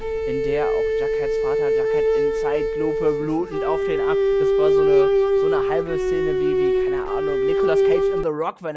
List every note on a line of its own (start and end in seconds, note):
0.00 3.51 A4
3.51 5.86 G4
5.87 7.04 F#4
7.06 8.24 G4